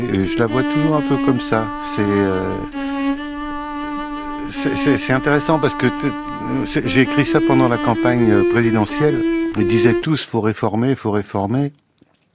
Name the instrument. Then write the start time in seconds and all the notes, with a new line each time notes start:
viola
0.00 F#4
0.24 E4
0.47 D4
0.92 C#4
1.35 D4
2.72 C#4
3.16 D4
4.54 C#4
4.99 D4
6.83 C4
7.05 D4
7.26 E4
7.72 D4
7.94 E4
8.16 F4
8.63 E4
8.89 D4
9.07 E4
9.57 F4